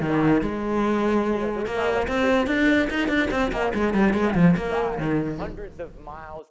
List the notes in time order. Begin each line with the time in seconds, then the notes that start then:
0.00 D#3
0.41 G#3
1.65 A#3
2.07 C4
2.47 D4
2.89 D#4
3.08 D4
3.30 C4
3.52 A#3
3.74 G#3
3.94 G3
4.13 G#3
4.34 F3
4.56 A#3
4.98 D#3